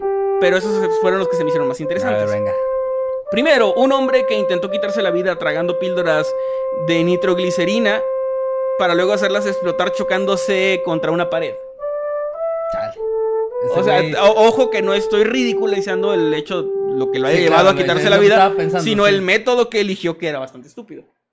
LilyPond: \new Staff \with { instrumentName = "horn" } { \time 4/4 \tempo 4 = 102 g'4 a'4 b'4 c''4~ | c''4. d''8 c''2 | d''4 c''2.~ | c''1~ |
c''1 | d''4 e''4 a'4 b'4 | a'2 g'4 a'4 | g'2 fis'4 g'4 | }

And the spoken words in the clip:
pero esos fueron los que se me hicieron más A interesantes. ver, venga. Primero, un hombre que intentó quitarse la vida tragando píldoras de nitroglicerina para luego hacerlas explotar chocándose contra una pared. Chale. O sea, güey- ojo que no estoy ridiculizando el hecho, lo que lo haya Sí, llevado claro, a quitarse la vida, pensando, sino sí. el método que eligió que era bastante estúpido.